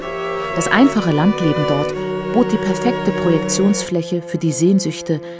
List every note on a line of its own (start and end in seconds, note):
0.00 0.96 A#3
0.00 0.48 G4
0.00 0.97 C#5
0.00 0.95 E5
0.48 3.86 F#4
0.95 1.92 B3
0.95 1.94 B4
0.95 1.92 D5
1.93 3.86 F#3
1.93 3.86 A#4
1.93 3.86 C#5